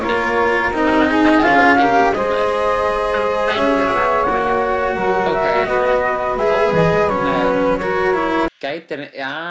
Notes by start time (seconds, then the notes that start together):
0.00 A#3 F4 A#4 C#5
0.71 C4 D#4 D#5
1.07 G#4
1.42 C#4 F4 F5
1.78 G4 A#4
2.12 G#3 G#4 C5 D#5
3.54 C#4 C#5 E5
3.92 B3
4.23 A#3 F#4 F#5
4.94 F#3 A#4
5.33 E5
5.65 B3 B4 D#5
6.36 G#3 G#4 E5
6.72 E3 D#5
6.91 G#3
7.08 F#3 C#4 C#5
7.41 B4
7.77 F#4 A#4 C#5
8.13 E4